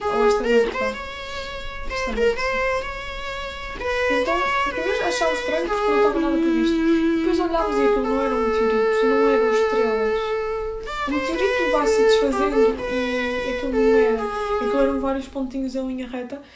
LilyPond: \new Staff \with { instrumentName = "viola" } { \time 4/4 \tempo 4 = 127 gis'4 ais'8 c''8 cis''2 | c''8 ais'8 c''4 cis''2 | b'4 cis''4 b'2 | gis'4 e'2. |
gis'4 a'2.~ | a'2. d''8 c''8 | b'4 a'4 g'8 a'8 b'4~ | b'4 a'4 gis'2 | }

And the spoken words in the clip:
ou esta noite, vá. Esta noite, sim. Então, primeiro achámos estranho porque não estava nada previsto. E depois olhámos e aquilo não eram meteoritos e não eram estrelas. O meteorito vai se desfazendo e aquilo não era. Aquilo eram vários pontinhos em linha reta.